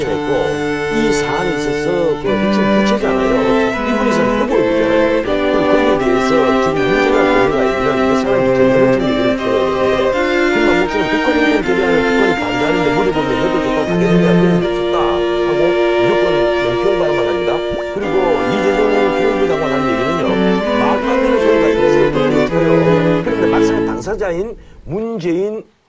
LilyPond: <<
  \new Staff \with { instrumentName = "violin" } { \time 4/4 \tempo 4 = 80 fis''2. d''4 | e''2 c''4 d''4 | e''4 g''8 f''8 e''4 c''4 | d''8 dis''4 f''4 g''4 f''8~ |
f''4. dis''2 d''8~ | d''1 | f''2 e''4 d''4 | c''4 b'8 c''16 d''16 b'4 a'4 | }
  \new Staff \with { instrumentName = "violin" } { \time 4/4 a'2. b'4 | g'8 a'8 b'4 a'4 g'4~ | g'1~ | g'8 c''4. ais'4. a'8~ |
a'8 ais'2 a'4 ais'8~ | ais'1 | g'2. a'8 b'8~ | b'8 a'4 gis'16 fis'16 gis'4 e'4 | }
  \new Staff \with { instrumentName = "viola" } { \time 4/4 d'1 | c'4 b4 e'4 d'4 | c'4 d'4 c'2~ | c'8 g'4 f'4 dis'8 d'8 c'8~ |
c'8 d'4 dis'4 f'4.~ | f'1 | d'2 c'4. b8 | c'8 e'8 f'8 b8 e'8 d'8 cis'4 | }
  \new Staff \with { instrumentName = "cello" } { \time 4/4 d2. g4 | c'4 gis4 a4 b4 | c'4 b4 c'4 c4 | c'4. d'4 dis'4 f'8~ |
f'8 ais4 c'4 f4 ais8~ | ais1 | b2 c'4 fis8 gis8 | a4 d4 e4 a,4 | }
>>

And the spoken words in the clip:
지냈고 이 사안에 있어서 그 핵심 주체잖아요. 그렇죠. 이분이선 회고록이잖아요. 예. 그리고 거기에 대해서 지금 문제가 걸려가 있는 몇 사람이 증언을 좀 얘기를 드려야 되는데 예. 김만복 씨는 북한 인권 결의안을 북한이 반대하는데 물어보면 해도 좋다고 하겠느냐 그런 일 없었다 하고 무조건 맨피용 발언만 합니다. 그리고 이재정 통일부 장관 한 얘기는요 말도 안 되는 소리다 이런 식으로 또 두고 차요. 네. 그런데 막상 당사자인 문재인